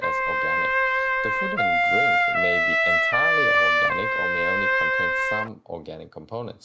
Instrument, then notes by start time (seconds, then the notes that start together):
trumpet
0.01 C5
1.56 F5
2.34 E5
3.12 D5
3.89 C5